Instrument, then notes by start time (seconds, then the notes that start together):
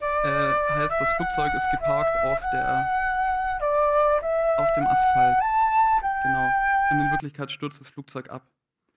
flute
0.00 D5
0.89 E5
1.18 F#5
1.80 E5
2.41 F#5
3.60 D5
4.21 E5
4.81 F#5
5.40 A5
6.02 G5